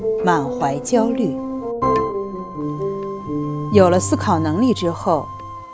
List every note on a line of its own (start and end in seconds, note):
0.00 0.42 A3
0.42 0.89 B3
0.91 1.61 C4
1.61 1.84 A#3
1.85 2.08 A3
2.08 2.31 G3
2.31 2.54 F#3
2.54 2.77 D3
2.77 3.23 G3
3.26 3.70 D3
3.70 4.63 G2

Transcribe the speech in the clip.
满怀焦虑。有了思考能力之后，